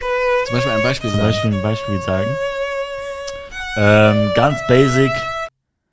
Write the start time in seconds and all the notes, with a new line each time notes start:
0.01 B4
0.45 C#5
1.00 D#5
1.51 C#5
3.50 F#5
4.02 D5
4.49 E5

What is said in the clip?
zum Beispiel ein Beispiel zum sagen. Beispiel ein Beispiel sagen. Ähm, ganz basic.